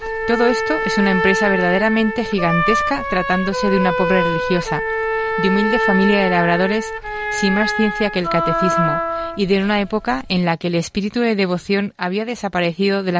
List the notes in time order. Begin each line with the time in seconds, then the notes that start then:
0.00 A4
2.37 D5
2.93 C#5
3.51 B4
4.65 A4
7.03 G#4
8.23 E4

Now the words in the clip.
todo esto es una empresa verdaderamente gigantesca tratándose de una pobre religiosa, de humilde familia de labradores sin más ciencia que el catecismo, y de una época en la que el espíritu de devoción había desaparecido de la